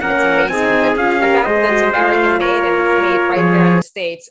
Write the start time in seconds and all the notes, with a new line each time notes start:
0.00 A#3 C#4 A#4 F#5
0.47 C4 D#4 G#4 G#5
0.95 C#4 F4 F5
1.19 G4 A#4
1.44 G#3 G#4 C5 D#5
1.69 F#4
1.92 A3 F4 F5
2.40 A#3 A#4 C#5
3.35 F3 G#4